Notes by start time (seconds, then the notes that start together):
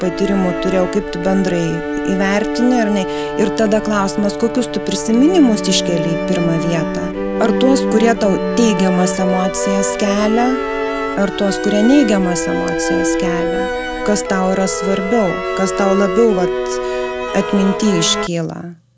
0.00 C#4 E4 A4 E5
1.01 D4 F#5
3.04 D3
5.10 F#3 D5
7.13 G3 G4 B4
8.13 F#3 A4 D5
9.15 B3 G4 B4
10.17 C#4 A4 E5
11.18 D#4 F#4 F#5
11.45 B4
12.19 E4 G5
13.23 B3 F#5
13.72 D#4
14.24 A#3 G#4 E5
15.25 F#4 C#5
16.27 B3 B4 D#5
17.27 A#3 G#4
17.81 G#3 E5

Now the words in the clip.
patyrimų turėjau, kaip tu bendrai įvertini ar ne. Ir tada klausimas, kokius tu prisiminimus iškeli į pirmą vietą. Ar tuos, kurie tau teigiamas emocijas kelia, ar tuos, kurie neigiamas emocijas kelia, kas tau yra svarbiau, kas tau labiau vat, atminti iškyla,